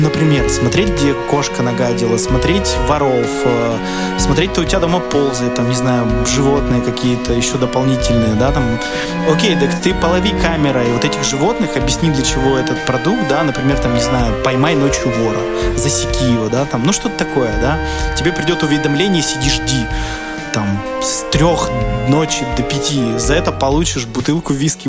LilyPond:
<<
  \new Staff \with { instrumentName = "violin" } { \time 4/4 \tempo 4 = 81 cis''2. dis''4 | f''4 fis''4 dis''2~ | dis''2~ dis''16 d''4 fis''8.~ | fis''16 gis''4 fis''8 f''2~ f''16~ |
f''16 g''2~ g''8 f''8 dis''8.~ | dis''4~ dis''16 d''4 g''4.~ g''16~ | g''1~ | g''4 f''2 dis''4 | }
  \new Staff \with { instrumentName = "violin" } { \time 4/4 gis'4 ais'2 b'8 ais'8 | gis'4 ais'4 fis'2~ | fis'2.~ fis'16 b'8.~ | b'4~ b'16 ais'4 b'4 ais'8.~ |
ais'4.~ ais'16 c''8 d''4 c''8.~ | c''4~ c''16 ais'2~ ais'8.~ | ais'1 | c''2 ais'8 gis'8 g'4 | }
  \new Staff \with { instrumentName = "viola" } { \time 4/4 f'2 fis'2 | cis'2 b2~ | b2.~ b16 d'8.~ | d'4~ d'16 dis'2 d'8.~ |
d'16 dis'2 d'4 g'8.~ | g'16 f'2 dis'4.~ dis'16~ | dis'1~ | dis'2 d'4 ais4 | }
  \new Staff \with { instrumentName = "cello" } { \time 4/4 cis'4 ais4 fis4 b4 | cis'4 fis4 b2 | b,2~ b,16 b4.~ b16~ | b16 f4 fis4 gis4 ais8.~ |
ais16 dis4 dis'4 b4 c'8 ais16~ | ais16 a4 ais4 dis4.~ dis16~ | dis2 dis'4. d'8 | c'8 ais8 gis4 ais4 dis4 | }
>>